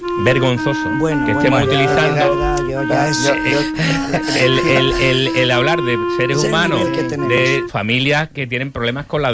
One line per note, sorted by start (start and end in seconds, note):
0.00 0.53 F4
0.53 1.07 D#4
1.07 1.62 D4
1.62 2.17 G4
2.18 2.73 F4
2.73 3.82 D#4
3.82 4.09 C#4
4.12 4.39 D#4
4.39 5.22 F4
5.22 5.48 E4
5.48 6.59 F4
6.59 7.14 E4
7.15 7.70 F4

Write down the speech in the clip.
vergonzoso Bueno, que estemos utilizando de verdad, yo ya Ah, es- yo- yo- el, el- el- el hablar de seres humanos, de familias que tienen problemas con la